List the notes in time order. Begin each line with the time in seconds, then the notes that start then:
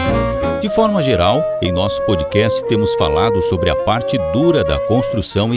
0.00 C#5
0.66 D#5
1.64 C#5
2.30 C5
2.62 A#4
3.56 C5
3.92 C#5